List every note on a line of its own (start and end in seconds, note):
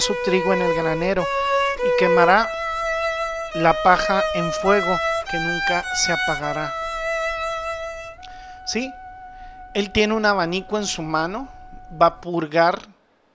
0.00 1.14 B4
1.18 1.77 C#5
1.77 2.36 B4
2.36 3.51 E5
3.51 4.65 D#5
4.65 5.23 E5
5.26 5.82 G5
5.82 6.41 F#5
6.43 8.17 E5
8.17 12.24 F#5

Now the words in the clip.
su trigo en el granero y quemará la paja en fuego que nunca se apagará. ¿Sí? Él tiene un abanico en su mano, va a purgar